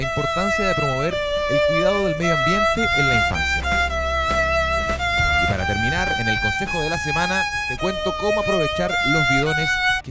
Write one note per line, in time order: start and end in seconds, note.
0.01 1.10 E5
1.10 2.21 D5
2.21 2.76 E5
2.76 3.32 F5
3.34 3.61 G5
3.63 3.89 F5
3.89 4.98 E5
4.98 5.53 F5
5.58 6.67 G5
6.67 7.78 G#5
7.78 8.89 D#5
8.89 9.44 F5
9.46 10.01 F#5